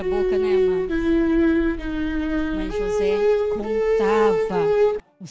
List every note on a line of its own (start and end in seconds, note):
0.00 0.88 F#4
0.88 1.78 E4
1.78 2.69 D#4
2.69 3.60 G#4
3.63 4.50 A4
4.50 4.95 G#4